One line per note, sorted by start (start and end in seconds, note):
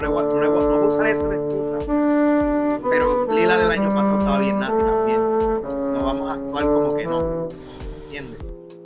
0.00 1.85 D3
1.85 2.79 D4
2.82 3.26 B3
3.26 3.73 A3
3.75 4.65 G3
4.65 5.59 A3
5.62 6.55 C#3
6.55 7.02 D3
7.02 7.49 E3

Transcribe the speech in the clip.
le voy, no le voy, no voy a usar esa de excusa. Pero Lila del año pasado estaba bien nasty también. No vamos a actuar como que no. ¿Entiendes?